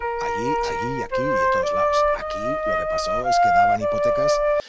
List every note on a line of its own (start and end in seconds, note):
0.00 1.08 A#4
1.10 1.62 C5
1.62 2.16 D5
2.18 3.23 D#5
3.23 3.77 F5
3.80 4.60 D5